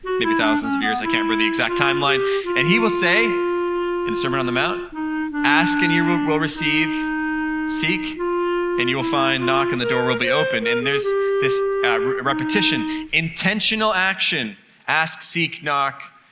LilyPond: \new Staff \with { instrumentName = "clarinet" } { \time 4/4 \tempo 4 = 147 fis'8 e'8 d'8 cis'8 b8 e'4. | f'4 g'4 f'2~ | f'1 | dis'4 d'2. |
dis'1 | f'2 e'4 f'4 | ais'4 c''4 ais'8 gis'8 g'4~ | g'2 dis'2 | }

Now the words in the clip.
maybe thousands of years. I can't remember the exact timeline. And he will say in the Sermon on the Mount, Ask and you will, receive, seek and you will find, knock and the door will be opened. And there's this uh, repetition intentional action ask, seek, knock,